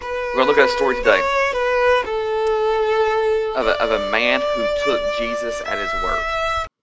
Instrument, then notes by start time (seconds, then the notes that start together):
violin
0.01 B4
1.03 C#5
1.52 B4
2.05 A4
3.61 D5
5.64 E5